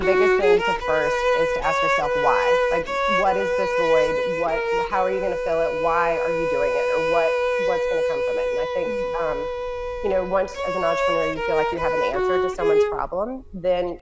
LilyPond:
\new Staff \with { instrumentName = "violin" } { \time 4/4 \tempo 4 = 148 fis'4 gis'8 ais'8 b'2 | cis''4 b'2 cis''4 | b'2. ais'4 | b'1~ |
b'1~ | b'1~ | b'2 cis''2 | ais'4 b'4 fis'4 gis'4 | }